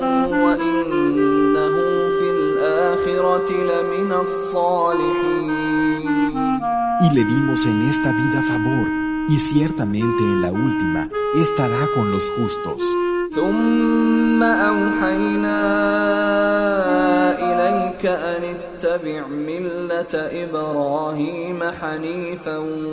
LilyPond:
\new Staff \with { instrumentName = "clarinet" } { \time 4/4 \tempo 4 = 107 c'8 d'8 e'8 f'8 g'2~ | g'1~ | g'8. f'4 dis'4 d'8 c'8 ais16~ | ais8. dis'2.~ dis'16~ |
dis'4.~ dis'16 f'4 dis'4 gis'16~ | gis'2~ gis'8. f'4 dis'16~ | dis'1~ | dis'2 d'4 ais4 | }